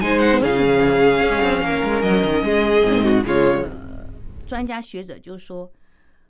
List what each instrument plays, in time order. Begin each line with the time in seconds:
0.00 cello G#3, viola D#4, violin C5 G#5
0.18 violin F#5
0.41 cello C#3, viola C#4, violin G#4 F5
1.21 cello C#4
1.42 cello C4
1.61 cello A#3, violin A#4
1.83 cello G#3
2.01 cello F#3, violin D#5
2.24 cello D#3
2.42 cello G#3, violin G#4
2.81 cello G#2, viola C4
3.04 violin F#4
3.24 cello C#3, viola G#3, violin F4 C#5